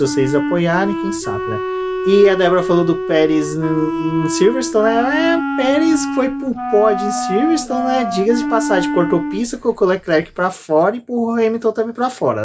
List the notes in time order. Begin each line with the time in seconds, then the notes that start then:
0.00 D4
0.64 E4
1.21 F#4
3.59 E4
4.74 C#4
6.53 B3
7.67 A#3
8.26 D4